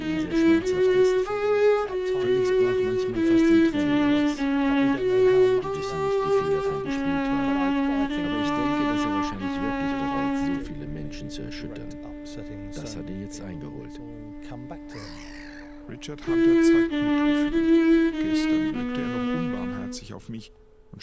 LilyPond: \new Staff \with { instrumentName = "viola" } { \time 4/4 \tempo 4 = 96 dis'8 e'8 fis'4 gis'4 fis'4~ | fis'4 e'4 d'4 cis'4 | fis'4 g'2 cis'4~ | cis'4 d'2 cis'4~ |
cis'4 d'2.~ | d'1~ | d'2 e'4 d'4 | e'4 dis'4 b2 | }